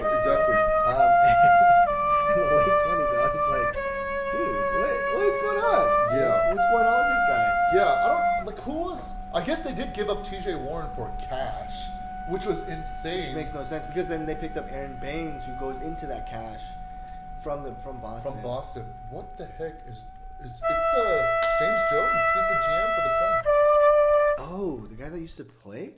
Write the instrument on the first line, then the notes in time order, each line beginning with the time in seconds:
flute
0.00 D#5
0.96 F5
1.86 D5
3.74 C#5
5.62 D5
6.07 E5
6.56 F5
8.43 F#5
20.61 E5
23.44 D5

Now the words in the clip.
you know? exactly. Um, and in the late twenties, I was just like. Dude, what what is going on? Yeah. what's going on with this guy? Yeah, I don't like who was. I guess they did give up T.J. Warren for cash, which was insane. Which makes no sense because then they picked up Aron Baynes, who goes into that cash from the from Boston. from Boston. What the heck is is it's uh James Jones? He's the GM for the Suns. Oh, the guy that used to play.